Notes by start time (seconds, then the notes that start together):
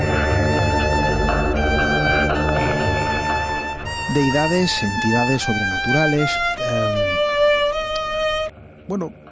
0.00 A5
1.55 G5
2.35 A5
3.85 A#5
4.61 A5
5.40 G5
6.17 F5
6.57 D#5
6.95 D5
7.72 D#5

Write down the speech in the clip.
Deidades, entidades sobrenaturales, eh, bueno,